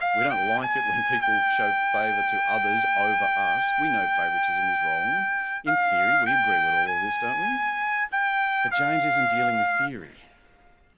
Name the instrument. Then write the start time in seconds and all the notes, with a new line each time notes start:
trumpet
0.00 F5
0.29 G5
0.62 G#5
1.21 G5
5.66 F5
6.26 G5
6.86 G#5
8.11 G5
8.71 F5